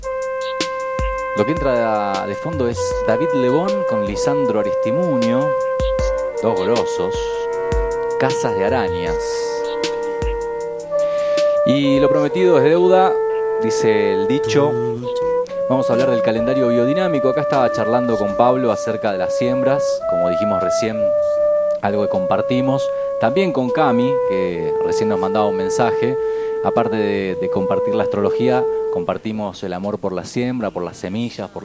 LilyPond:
\new Staff \with { instrumentName = "horn" } { \time 4/4 \tempo 4 = 66 c''2. b'4 | c''8 b'8 c''2 ais'4~ | ais'1 | d''4 c''8 ais'8 a'2~ |
a'8 b'8 cis''4 d''2~ | d''4 cis''4 e''4 d''4 | cis''2 b'4 a'4~ | a'2 b'4 a'4 | }